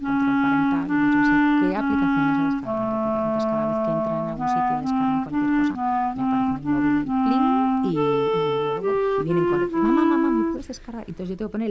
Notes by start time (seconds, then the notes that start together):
0.00 C#4
0.86 D4
1.74 C#4
2.63 A3
4.36 B3
4.80 C4
5.29 D4
5.72 B3
6.13 C4
6.62 D4
7.04 C4
7.92 A4
8.80 G4
9.25 F4
9.69 E4